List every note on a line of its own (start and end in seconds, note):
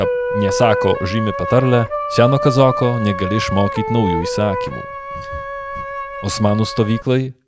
0.00 0.94 B4
0.94 1.87 C#5
1.89 2.82 D5
2.82 3.75 C#5
3.75 4.21 A4
4.21 4.68 B4
4.69 7.02 C#5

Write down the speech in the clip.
nesako žymi patarlė, seno kazoko negali išmokyti naujų įsakymų. Osmanų stovyklai